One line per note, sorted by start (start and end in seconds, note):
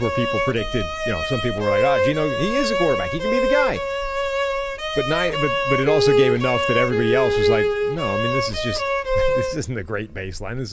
0.00 0.53 C#5
0.56 1.60 D#5
1.60 2.13 C5
2.13 3.18 C#5
3.18 3.71 C5
3.74 4.78 C#5
4.78 5.31 D#5
5.32 5.84 C#5
5.84 6.37 G#4
6.40 6.90 C#5
6.90 7.96 G#4
7.97 8.51 C#5
8.53 8.78 D#5
8.78 9.04 C#5
9.04 9.57 C5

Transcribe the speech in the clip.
where people predicted, you know, some people were like, ah, Geno, he is a quarterback. He can be the guy. But ni- but but it also gave enough that everybody else was like, no, I mean, this is just like this isn't a great baseline. This